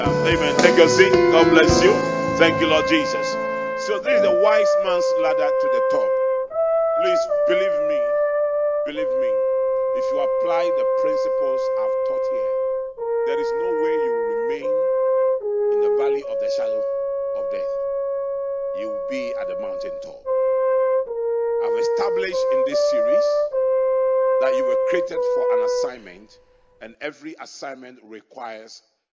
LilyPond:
\new Staff \with { instrumentName = "horn" } { \time 4/4 \tempo 4 = 74 b'2 c''2~ | c''4 d''4 c''2 | e''4 d''2 c''4~ | c''1 |
ais'2 c''4 gis'4 | cis''1~ | cis''4 c''4 ais'4. c''8 | d''4 c''2 b'4 | }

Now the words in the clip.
Hallelujah. Amen. Take your seat. God bless you. Thank you, Lord Jesus. So this is the wise man's ladder to the top. Please believe me, believe me. If you apply the principles I've taught here, there is no way you will remain in the valley of the shadow of death. You will be at the mountaintop. I've established in this series that you were created for an assignment, and every assignment requires